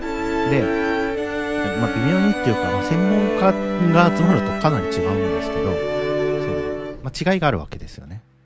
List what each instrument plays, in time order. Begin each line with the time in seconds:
0.00 cello C#4, viola E4, violin A4 A5
0.61 violin G5
1.13 viola D4, cello D4, violin F#5
1.74 cello C#4
2.31 cello B3, violin B4
2.88 cello A3
3.46 cello G3, violin E5
4.60 cello A3, viola C#4, violin A4
5.22 violin D5
5.78 cello D3, viola F#4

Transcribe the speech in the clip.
でまあ微妙にっていうか、まあ、専門家が集まるとかなり違うんですけどその、まあ、違いがあるわけですよね。